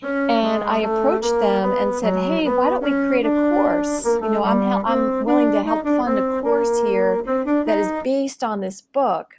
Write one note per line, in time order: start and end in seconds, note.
0.02 0.42 C#4
0.42 0.81 G#3
0.81 1.21 A3
1.21 1.61 A#3
1.61 2.02 B3
2.02 2.42 F#3
2.43 2.80 B3
2.80 3.20 C#4
3.21 4.02 D4
4.04 4.20 A#3
4.20 4.40 A3
4.44 4.84 G3
4.85 5.25 C4
5.25 5.65 D4
5.65 5.84 D#4
5.84 6.04 D4
6.05 6.43 C4
6.43 7.24 A#3
7.26 7.45 C4
7.45 7.65 D4
7.65 8.05 D#4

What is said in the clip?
And i approached them and said hey why don't we create a course? You know i'm i'm willing to help fund a course here that is based on this book.